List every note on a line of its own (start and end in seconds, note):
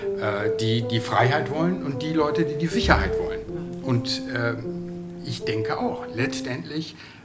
0.00 0.38 G3
0.39 0.78 A3
0.80 1.18 B3
1.18 1.55 G3
1.55 1.92 C4
1.92 2.29 B3
2.29 2.67 A3
2.70 3.06 G3
3.06 3.44 A3
3.47 3.82 F3
3.82 4.59 C4
4.62 5.39 F3
5.40 5.78 A3
5.78 6.17 B3
6.17 6.52 C4